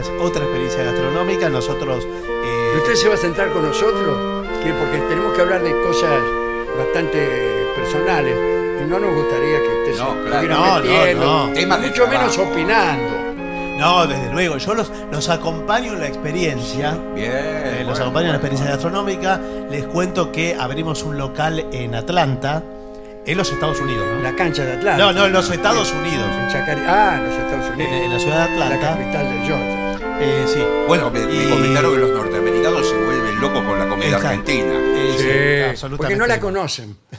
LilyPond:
<<
  \new Staff \with { instrumentName = "oboe" } { \time 4/4 \tempo 4 = 54 c''2 d''4 dis''4 | f''8 dis''8 d''4 c''2 | cis''4 dis''4 f''4. fis''8 | gis''4 dis''2.~ |
dis''1~ | dis''4 cis''4 f''4 g''4~ | g''4 a''4 g''4 f''4 | e''4 d''2 c''4 | }
  \new Staff \with { instrumentName = "viola" } { \time 4/4 a'2 ais'2 | c''4 ais'2 a'4 | ais'4 gis'2 ais'4 | gis'1~ |
gis'1~ | gis'2. cis''4 | c''2~ c''8 b'8 a'4 | g'4 a'4 b'4 g'4 | }
  \new Staff \with { instrumentName = "viola" } { \time 4/4 f'2. g'4 | f'2 g'4 f'4~ | f'4 dis'4 cis'2~ | cis'4 c'2.~ |
c'1~ | c'4 f'2. | e'4 f'8 e'8 d'4 c'8 d'8 | e'8 g'8 f'8 e'8 d'4 e'4 | }
  \new Staff \with { instrumentName = "bassoon" } { \time 4/4 f2 ais4 a8 g8 | a4 ais4 dis4 f4 | ais4 c'4 cis'4 ais4 | f8 fis8 gis2.~ |
gis1~ | gis4 cis2 c'8 g8 | c'4 f4 g4 a8 b8 | c'4 f4 g4 c4 | }
>>